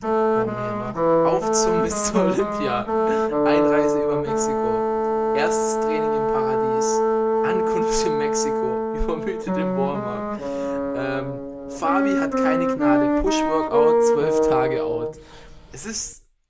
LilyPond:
\new Staff \with { instrumentName = "bassoon" } { \time 4/4 \tempo 4 = 127 a4 gis4 e4 a4 | gis8 fis8 gis4 a4 d4~ | d4 a2.~ | a1~ |
a1 | fis4 gis4 cis2~ | cis4 cis'4 c'4 d'4 | dis'4 ais4 dis2 | }